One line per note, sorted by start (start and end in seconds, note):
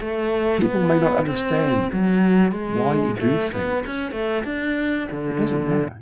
0.00 0.62 A3
0.62 1.25 B3
1.26 1.90 C4
1.92 2.51 F#3
2.51 3.15 G#3
3.19 3.51 A3
3.52 3.84 B3
3.86 4.11 C#4
4.11 4.43 A3
4.44 5.08 D4
5.11 5.88 D3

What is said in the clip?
People may not understand why you do things. It doesn't matter.